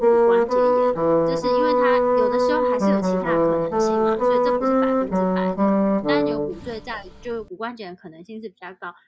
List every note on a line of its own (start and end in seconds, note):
0.00 0.46 A#3
0.47 0.93 B3
0.94 1.41 E3
1.41 2.79 B3
2.79 3.01 G3
3.01 3.23 F#3
3.23 3.69 E3
3.70 4.16 A3
4.17 4.59 B3
4.59 5.05 C4
5.10 5.56 F#3
5.56 6.02 G3
6.02 6.48 D3